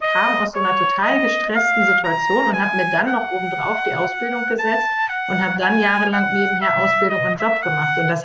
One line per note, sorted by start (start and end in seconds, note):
0.00 0.51 D#5
0.53 1.01 C#5
1.01 1.51 D#5
1.54 2.04 F5
2.04 2.53 A#5
2.53 3.04 G#5
3.05 4.57 F#5
4.57 5.08 A5
5.08 5.59 F#5
5.60 6.11 G#5
6.12 6.61 F#5
6.61 7.09 E5
7.09 7.35 D#5
7.39 7.62 E5
7.62 8.13 F#5